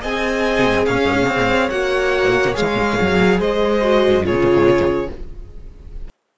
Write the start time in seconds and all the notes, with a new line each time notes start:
0.00 C4 G#4 D#5 G#5
0.85 C#4 C#5 F5
1.27 C4
1.69 A#3 F#4 F#5
2.53 G#3 G#4 F5
3.00 F#3
3.39 G#3 C5 D#5
3.81 F#4
4.23 C#3 F4 G#4 C#5